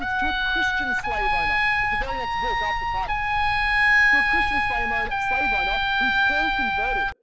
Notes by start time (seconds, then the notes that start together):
0.00 F#5
1.03 G#5
2.07 A#5
3.08 G#5
5.10 G5